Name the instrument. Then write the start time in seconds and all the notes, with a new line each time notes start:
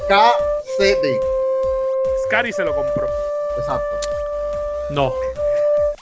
horn
0.00 D5
0.66 C5
2.51 D5
5.03 C5
5.35 D5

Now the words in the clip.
KCD. Scary se lo compró. Exacto. No.